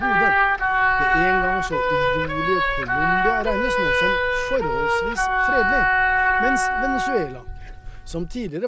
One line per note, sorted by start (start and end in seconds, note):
0.00 0.58 G4
0.59 1.70 F#4
1.70 2.28 B4
2.28 2.85 C#5
2.86 3.44 F#4
3.45 4.59 B4
4.59 5.15 A#4
5.15 7.46 F#4